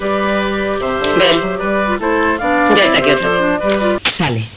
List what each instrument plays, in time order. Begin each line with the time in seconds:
0.00 bassoon G3, clarinet G4, oboe B4, flute D5
0.80 bassoon C3, oboe C5, flute E5
0.99 bassoon D3
1.19 bassoon E3
1.41 bassoon F#3
1.58 bassoon G3, oboe B4, flute D5
1.87 clarinet F4
1.99 bassoon A3, clarinet E4, oboe A4, flute C5
2.37 bassoon B3, clarinet D4, oboe D5, flute F5
2.79 bassoon C4, clarinet E4, flute E5
3.00 clarinet G4, oboe C5
3.20 bassoon F3, clarinet A4, flute D5
3.38 clarinet D4
3.59 bassoon G3, clarinet G4, oboe B4
3.81 clarinet F4